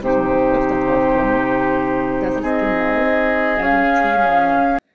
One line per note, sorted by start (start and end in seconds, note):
0.00 2.40 C3
0.00 3.58 D#4
0.00 2.41 G4
0.00 2.43 C5
2.41 3.59 C4
2.41 4.79 G#4
2.41 3.62 D#5
3.58 4.78 C#4
3.58 4.79 C#4
3.58 4.79 F5